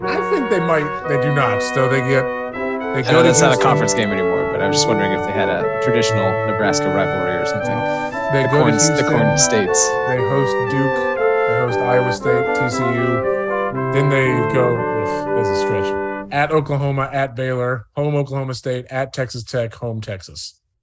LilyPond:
<<
  \new Staff \with { instrumentName = "trumpet" } { \time 4/4 \tempo 4 = 118 cis''2 dis''2~ | dis''4 e''8 fis''8 g''8 fis''8 e''4~ | e''4 fis''2 e''4~ | e''4 fis''2 g''4 |
a''4 fis''4 g''4 a''4 | ais''4 a''4 f''4 g''4 | f''4 e''4 d''4 c''4~ | c''2 b'2 | }
  \new Staff \with { instrumentName = "horn" } { \time 4/4 ais'2 b'2~ | b'4 g'8 a'8 b'2 | a'2~ a'8 b'8 cis''4~ | cis''4 d''2. |
e''4 d''2 c''4 | b'4 c''2 b'4 | a'4 g'8 c''4 b'8 g'4 | fis'8 g'8 a'4 g'2 | }
  \new Staff \with { instrumentName = "trombone" } { \time 4/4 fis'1~ | fis'4 e'4 d'2 | cis'4 d'2 a'4~ | a'2. d'4 |
e'4 a'4 d'8 e'8 fis'4 | g'2 a'4 d'4 | c'8 d'8 e'16 f'16 g'4 f'8 e'4 | a4 d'2. | }
  \new Staff \with { instrumentName = "tuba" } { \time 4/4 fis2 b2~ | b4 c'4 b8 a8 g4 | a4 d8 e8 fis8 g8 a4 | a,4 d4 cis'4 b4 |
cis'4 d'4 b4 a4 | g4 c'8 b8 a4 g4 | a8 b8 c'4 g4 c4 | d8 e8 fis4 g2 | }
>>